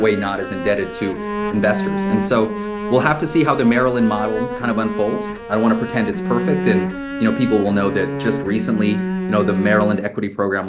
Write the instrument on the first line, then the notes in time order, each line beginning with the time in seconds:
cello
0.00 C#4
0.39 C4
0.77 A#3
1.16 G#3
1.53 G3
2.31 G#3
3.10 A#3
3.86 B3
4.61 G#3
5.36 A#3
6.13 F#3
6.90 C#4
7.68 C#3
8.47 F#3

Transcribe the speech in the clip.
way not as indebted to investors. And so we'll have to see how the Maryland model kind of unfolds. I don't want to pretend it's perfect. And, you know, people will know that just recently, you know, the Maryland equity program,